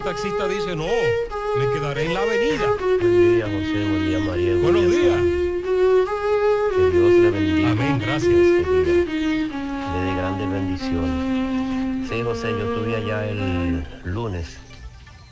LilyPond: \new Staff \with { instrumentName = "viola" } { \time 4/4 \tempo 4 = 139 gis'2 ais'4 gis'4~ | gis'8 ais'16 b'16 ais'4 gis'8 fis'8 f'4 | dis'2 f'2~ | f'4 fis'4 gis'4. fis'8 |
f'4 dis'4 cis'8 dis'8 f'4 | fis'8 f'8 dis'4 cis'2~ | cis'4 c'2. | ais2. c'4 | }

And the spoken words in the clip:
taxista dice, no, me quedaré en la avenida. Buen día, José. Buen día, María. Buen Buenos día, días. Que Dios le bendiga. Amén, gracias. En este día. Le dé grandes bendiciones. Sí, José, yo estuve allá el lunes